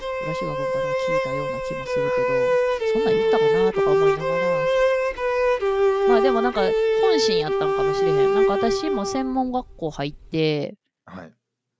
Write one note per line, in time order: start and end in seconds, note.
0.00 1.85 C5
1.85 2.79 B4
2.79 3.73 A4
3.73 4.20 G4
4.20 5.13 C5
5.16 5.60 B4
5.60 6.53 G4
6.55 7.46 A4
7.46 9.33 G4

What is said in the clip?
浦島君から聞いたような気もするけどそんなん言ったかなとか思いながらまあでもなんか本心やったんかもしれへんなんか私も専門学校入って、はい。